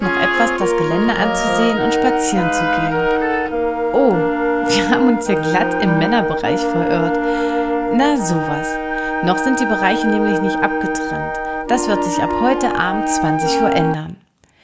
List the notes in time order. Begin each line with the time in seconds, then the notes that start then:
0.00 C#4 F4 G#4 C#5
0.32 C4
0.59 A#3 A#4
0.88 G#3
1.15 F#3 A#3 D#5
1.44 F3
1.74 D#3 D#4 F#5
2.33 G#3 B4 F5
2.89 D#3 A#4 F#5
3.20 A4
3.49 A#3 A#4 F5
4.08 D4
5.24 D#3 D#4 G5
5.54 F3
5.83 G3
6.11 D#3
6.40 A#3 D4 F5
8.15 D#4 G5
9.91 D#3
11.07 D#4
11.65 D4 F4 A#5
12.09 D#4
12.25 F4
12.55 G#5
12.80 D#4 G5
13.40 A#3 C#4